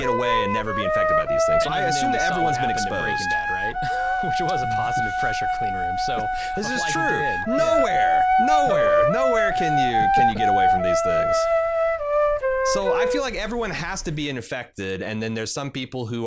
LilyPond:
\new Staff \with { instrumentName = "flute" } { \time 4/4 \tempo 4 = 145 b'4. cis''8 dis''4 e''4 | fis''2. gis''4~ | gis''4 fis''2.~ | fis''1 |
gis''2 e''4 fis''4~ | fis''4 d''4 e''4 fis''4 | g''4 fis''4 e''2~ | e''4 d''4 c''4 b'4 | }